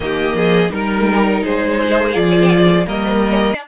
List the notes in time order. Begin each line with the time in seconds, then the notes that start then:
0.00 D#3 A#3 G4 D#5
0.34 F3 G#4
0.69 G3 D#4 A#4
1.43 G#3 G#4 C5
2.14 F3 F4 D5
2.86 G3 A#3 A#4 D#5